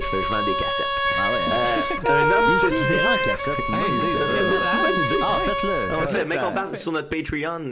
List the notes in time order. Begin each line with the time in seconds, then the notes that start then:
0.00 C#5
2.03 A#4
2.70 C5
3.37 C#5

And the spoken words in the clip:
Je, fais, je vends des cassettes. Ah ouais. Euh, un homme se dit... sidérants en cassette, c'est une bonne Hey, idée. ça, ça. c'est C'est une bonne idée. Ah, faites-le. On le fait, mec, on parle sur notre Patreon.